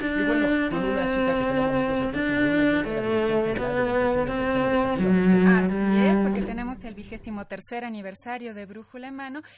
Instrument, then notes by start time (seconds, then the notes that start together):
cello
0.00 D4
0.71 C4
2.14 D4
2.84 A3
3.57 B3
4.27 C4
4.98 F#3
5.69 G3